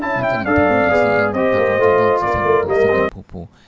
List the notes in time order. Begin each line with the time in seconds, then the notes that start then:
0.00 C#4 E4 E5 A5
0.22 G5
0.44 D4 A4 D5 F5
0.68 C4
0.90 B3 G#4
1.33 C4 G4 C5 D#5
1.56 A#3
1.77 A3 F4
2.21 A#4 D5
2.27 A#3
2.43 A3
2.66 G3 A#3 D#5
2.90 C4